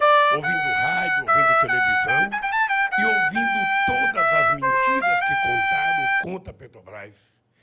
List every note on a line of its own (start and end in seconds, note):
0.00 0.41 D5
0.42 1.25 F#5
1.27 1.67 E5
1.67 2.07 F#5
2.07 2.28 G5
2.31 2.41 G#5
2.42 2.52 G5
2.52 2.69 A5
2.69 2.89 G5
2.91 3.32 F#5
3.34 4.15 G5
4.15 4.57 E5
4.61 5.01 C5
5.01 5.21 F5
5.21 6.24 G5